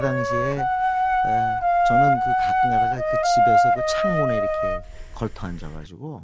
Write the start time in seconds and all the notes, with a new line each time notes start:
0.00 C#5
0.55 F#5
1.61 F5
2.15 F#5
2.96 D#5
3.23 F5
3.75 D#5